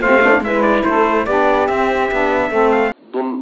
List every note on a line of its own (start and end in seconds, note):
0.00 0.40 A3
0.00 0.22 C4
0.00 0.42 C5
0.00 0.43 F5
0.22 0.42 D4
0.40 0.82 G#3
0.40 1.26 E4
0.40 0.85 B4
0.40 0.62 E5
0.62 0.83 D5
0.84 1.26 A3
0.84 1.25 A4
0.84 1.25 C5
1.25 1.68 B3
1.25 1.68 D4
1.25 2.49 G4
1.25 1.67 D5
1.67 2.10 C4
1.67 2.71 E5
2.11 2.50 B3
2.11 2.51 D4
2.49 2.92 A3
2.49 2.92 C4
2.49 2.91 A4
2.71 2.92 F5